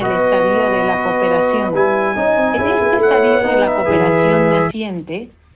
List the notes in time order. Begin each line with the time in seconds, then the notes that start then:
0.00 B3 F#4 B4 D#5
1.73 G3 E4 G#5
2.15 C#4 D#4 D#5
2.36 C4
2.57 C#4 E4 G#4
2.80 B3
2.97 A3 F#5
3.03 C#5
3.42 B3 D#4 B4
3.66 E5
3.85 E3 G#4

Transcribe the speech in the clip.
el estadio de la cooperación. En este estadio de la cooperación naciente,